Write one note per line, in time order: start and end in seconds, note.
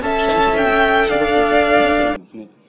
0.00 1.07 C#4
0.00 2.16 A4
0.00 1.10 E5
0.00 0.55 A5
0.56 1.08 G5
1.07 2.15 D4
1.07 2.16 D5
1.07 2.15 F5